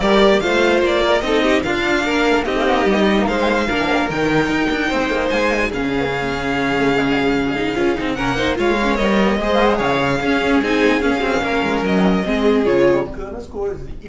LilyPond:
<<
  \new Staff \with { instrumentName = "violin" } { \time 4/4 \tempo 4 = 147 d''4 f''4 d''4 dis''4 | f''2 dis''2 | f''2 g''2~ | g''4 gis''4 f''2~ |
f''1 | fis''4 f''4 dis''2 | f''2 gis''4 f''4~ | f''4 dis''2 cis''4 | }
  \new Staff \with { instrumentName = "violin" } { \time 4/4 ais'4 c''4. ais'8 a'8 g'8 | f'4 ais'4 g'2 | c''4 ais'2. | c''2 gis'2~ |
gis'1 | ais'8 c''8 cis''2 c''4 | cis''4 gis'2. | ais'2 gis'2 | }
  \new Staff \with { instrumentName = "viola" } { \time 4/4 g'4 f'2 dis'4 | d'2 dis'2~ | dis'4 d'4 dis'2~ | dis'2 cis'2~ |
cis'2~ cis'8 dis'8 f'8 dis'8 | cis'8 dis'8 f'8 cis'8 ais'4 gis'4~ | gis'4 cis'4 dis'4 cis'4~ | cis'2 c'4 f'4 | }
  \new Staff \with { instrumentName = "cello" } { \time 4/4 g4 a4 ais4 c'4 | d'4 ais4 c'4 g4 | gis4 ais4 dis4 dis'8 d'8 | c'8 ais8 gis4 cis2~ |
cis2. cis'8 c'8 | ais4 gis4 g4 gis4 | cis4 cis'4 c'4 cis'8 c'8 | ais8 gis8 fis4 gis4 cis4 | }
>>